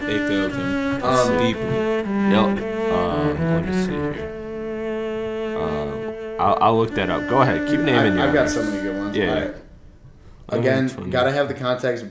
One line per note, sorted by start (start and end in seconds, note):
0.00 0.50 D4
0.50 1.00 C#4
1.00 1.52 B3
1.53 2.04 A3
2.04 2.56 G3
2.59 3.09 A3
3.09 3.36 D3
3.37 3.63 E3
3.64 3.89 F#3
3.89 4.15 D3
4.16 6.90 A3
6.90 9.51 D4